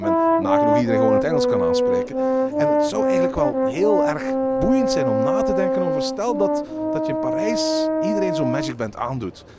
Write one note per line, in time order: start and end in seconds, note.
0.01 0.42 E4
0.42 0.84 D4
0.84 1.25 C4
1.25 2.08 B3
2.10 2.50 C4
2.50 2.91 D4
2.91 3.33 C4
3.35 3.52 D4
3.52 3.73 C4
3.75 4.15 D4
4.15 6.23 C4
6.26 6.66 D4
6.66 8.75 D#4